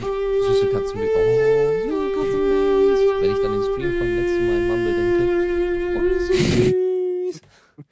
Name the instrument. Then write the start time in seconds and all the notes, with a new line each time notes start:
viola
0.01 G4
0.95 A4
1.90 G4
3.80 F4